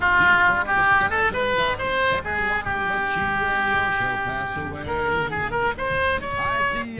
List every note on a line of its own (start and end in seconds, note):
0.00 0.65 F4
0.66 1.10 G4
1.10 1.32 A4
1.33 1.77 B4
1.78 2.22 C5
2.24 2.64 G#4
2.64 4.85 G4
4.86 5.30 A#4
5.30 5.50 G#4
5.50 5.73 A#4
5.77 6.20 C5
6.20 6.85 C#5